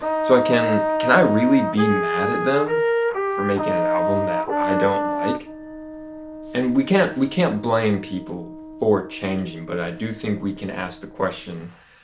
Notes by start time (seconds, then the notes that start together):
0.01 D#4
1.77 G#4
2.67 A#4
3.14 G4
3.57 D#4
4.49 D4
5.39 D#4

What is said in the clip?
So I can can I really be mad at them for making an album that I don't like? And we can't we can't blame people for changing, but I do think we can ask the question